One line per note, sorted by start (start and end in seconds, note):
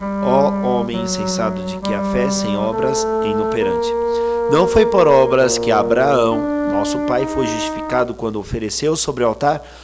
0.00 0.88 G3
0.92 1.81 F#3
1.81 2.70 G3
2.70 3.58 A3
3.58 5.37 A#3
5.37 6.27 A#2
6.29 7.16 D4
7.16 8.05 D#4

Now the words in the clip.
ó homem insensado, de que a fé sem obras é inoperante. Não foi por obras que Abraão, nosso pai, foi justificado quando ofereceu sobre o altar